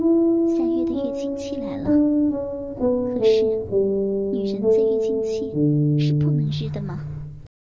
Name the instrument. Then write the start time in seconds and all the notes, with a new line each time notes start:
tuba
0.00 E4
0.92 C#4
1.85 D4
2.30 C#4
2.79 B3
3.19 A3
3.70 G3
4.61 A3
5.53 D3